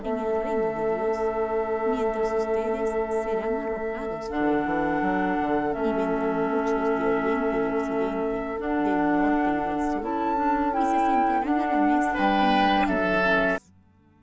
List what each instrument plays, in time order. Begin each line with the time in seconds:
0.00 bassoon A3, clarinet C#4, oboe A4, flute E5
4.29 bassoon D3, clarinet D4, flute F#5
4.65 bassoon E3
5.01 bassoon F#3
5.40 bassoon D3
5.71 bassoon A3, clarinet C#4, flute E5
8.57 clarinet D4, bassoon D4, flute F#5
10.01 bassoon C#4, clarinet E4, flute A5
10.36 clarinet D4
10.72 clarinet E4, flute G5
11.43 bassoon D4, clarinet D4, flute F#5
12.14 bassoon G3, oboe B4, flute G5
12.86 bassoon F#3, oboe A4, flute E5
13.23 clarinet C#4